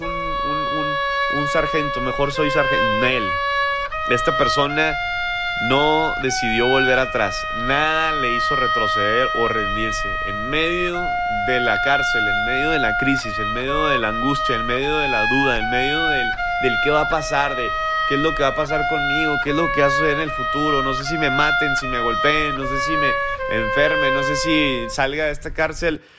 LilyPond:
\new Staff \with { instrumentName = "oboe" } { \time 4/4 \tempo 4 = 77 cis''2. c''4 | cis''4 dis''4 f''2 | fis''4 dis''2.~ | dis''2 f''2~ |
f''4 dis''8 cis''8 dis''4 gis''4 | fis''4 f''4 dis''2 | f''4 cis''4 dis''4 f''4 | dis''4 cis''4 c''2 | }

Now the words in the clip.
un, un, un, sargento, mejor soy sargento. Nel. Esta persona no decidió volver atrás. Nada le hizo retroceder o rendirse. En medio de la cárcel, en medio de la crisis, en medio de la angustia, en medio de la duda, en medio del, del qué va a pasar, de qué es lo que va a pasar conmigo, qué es lo que va a suceder en el futuro, no sé si me maten, si me golpeen, no sé si me enferme, no sé si salga de esta cárcel.